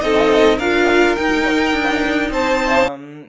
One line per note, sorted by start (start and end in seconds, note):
0.00 0.58 C4
0.00 0.58 D#4
0.00 0.57 A4
0.00 0.58 D#5
0.57 1.16 D4
0.57 1.17 F4
0.57 2.30 A#4
0.57 1.15 F5
1.15 2.88 D#4
1.15 1.72 D#4
1.15 2.30 G5
1.72 2.30 D4
2.30 2.88 C4
2.30 2.88 C5
2.30 2.88 A5